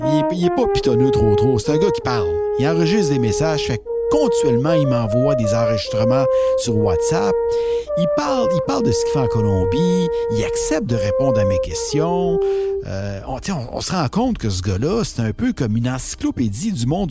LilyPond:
\new Staff \with { instrumentName = "horn" } { \time 4/4 \tempo 4 = 149 dis'4 f'8 g'8 gis'2 | ais'4 gis'2.~ | gis'4. ais'2 c''8 | d''8 dis''4 d''4 c''4.~ |
c''8 ais'2. d''8~ | d''8 c''4 ais'2~ ais'8~ | ais'2. c''4~ | c''4 ais'8 gis'8 g'2 | }